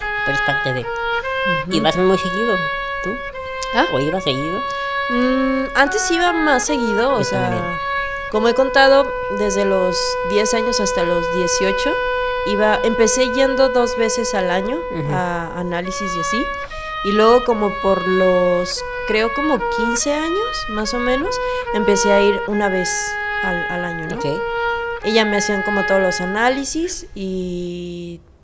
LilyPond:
\new Staff \with { instrumentName = "oboe" } { \time 4/4 \tempo 4 = 72 gis'4 ais'8 c''8 cis''2 | c''4 cis''2 fis'8 gis'8 | ais'8 b'8 cis''4 b'2~ | b'1~ |
b'2. cis''4 | dis''4 cis''4. b'8 cis''8 ais'8 | dis''4 cis''8 b'8 ais'4 gis'4~ | gis'4 ais'4 gis'2 | }